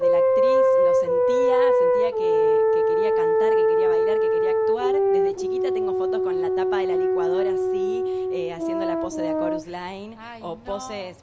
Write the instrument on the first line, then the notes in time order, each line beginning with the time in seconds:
horn
0.00 C5
1.05 B4
2.12 A4
4.79 G4
5.36 F#4
8.56 E4
9.09 D#4